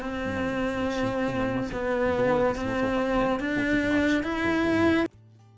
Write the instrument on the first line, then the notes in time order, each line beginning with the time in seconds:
cello
0.00 C4
1.72 B3
2.55 C4
3.40 D4
4.23 E4